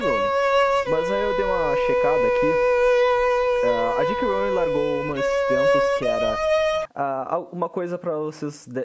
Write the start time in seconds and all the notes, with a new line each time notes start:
0.00 C#5
0.85 B4
5.16 C#5
6.02 D#5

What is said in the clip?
Rowling. Mas aí eu dei uma checada aqui. Uh, a J.K. Rowling largou umas tempos que era uh, uma coisa para vocês